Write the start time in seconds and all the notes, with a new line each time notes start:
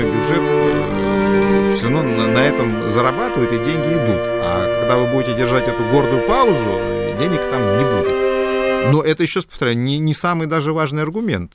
0.00 D3 D4 F#4 A4
0.89 G3 G4 A#4
1.79 A3 C4 F4 C5
2.67 A#3 D5
3.59 A#2
5.36 A#3 F4 A#4
7.15 B3 G4 D5
8.03 C4 C5 D#5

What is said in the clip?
и бюджет э, все равно на, на этом зарабатывает, и деньги идут. А когда вы будете держать эту гордую паузу, денег там не будет. Но это, еще раз повторяю, не, не самый даже важный аргумент.